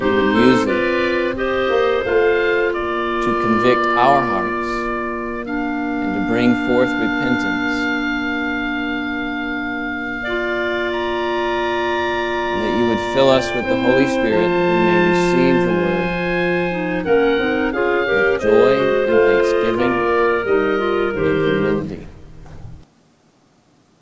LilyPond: <<
  \new Staff \with { instrumentName = "oboe" } { \time 4/4 \tempo 4 = 88 c''4 d''4 dis''4 f''4 | d''1 | f''1~ | f''1 |
ais''2.~ ais''8 g''8~ | g''4 a''2 gis''4~ | gis''4 fis''4 f''4 dis''4 | f''8 dis''8 d''4 dis''4 c''4 | }
  \new Staff \with { instrumentName = "clarinet" } { \time 4/4 g'8 a'8 b'4 c''2 | ais'1~ | ais'1~ | ais'2. d''4~ |
d''1 | c''1~ | c''4 ais'4 gis'8 ais'8 c''4~ | c''4 ais'2. | }
  \new Staff \with { instrumentName = "clarinet" } { \time 4/4 dis'4 f'4 g'4 f'4~ | f'1 | d'1~ | d'2. f'4~ |
f'1 | e'4 f'2.~ | f'8 dis'8 cis'8 dis'8 f'8 g'8 gis'8 fis'8 | f'2 dis'8 f'8 g'4 | }
  \new Staff \with { instrumentName = "tuba" } { \time 4/4 c'2~ c'8 ais8 a4 | ais1~ | ais1~ | ais1~ |
ais1 | c'4 f2.~ | f4 ais8 c'8 cis'4 gis4 | a4 ais4 g4 dis4 | }
>>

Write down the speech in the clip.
you would use it to convict our hearts and to bring forth repentance. And that you would fill us with the Holy Spirit that we may receive the word with joy and thanksgiving and humility.